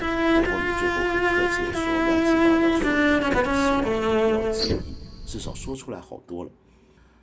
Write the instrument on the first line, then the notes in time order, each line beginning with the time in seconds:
cello
0.00 E4
0.45 F4
1.74 E4
2.83 D4
3.22 C#4
3.34 B3
3.44 C#4
3.83 A3